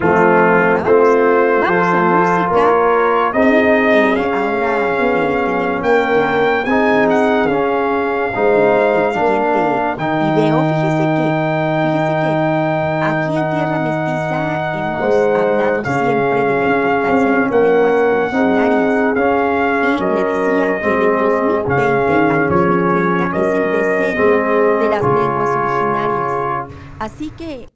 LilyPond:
<<
  \new Staff \with { instrumentName = "trumpet" } { \time 4/4 \tempo 4 = 72 f'4 c''2 cis''4 | dis''4 f''2 g''4 | gis''8 fis''8 f''2. | g''1 |
fis''2. f''4~ | f''4 fis''2 f''4 | dis''2 f''4 cis''4 | dis''2 cis''2 | }
  \new Staff \with { instrumentName = "horn" } { \time 4/4 c'4 f'4 a'4 ais'4 | gis'2. ais'4 | gis'2 c''4 ais'4~ | ais'1~ |
ais'2 c''4 gis'4~ | gis'4 ais'4 gis'2 | ais'4 gis'2. | ais'4 gis'2. | }
  \new Staff \with { instrumentName = "trombone" } { \time 4/4 a4 c'4 f'2 | dis'4 cis'2. | dis'4 cis'4 dis'4 d'4 | dis'1~ |
dis'2. cis'4~ | cis'2 dis'4 cis'4~ | cis'4 c'4 cis'2~ | cis'4 c'4 f'2 | }
  \new Staff \with { instrumentName = "tuba" } { \time 4/4 f4 a4 f4 ais4 | c'4 cis'4 b4 ais4 | c'4 cis'4 gis4 ais4 | dis1~ |
dis2 gis4 cis4 | cis'8 c'8 ais4 c'4 cis'4 | fis4 gis4 cis8 dis8 f4 | fis4 gis4 cis2 | }
>>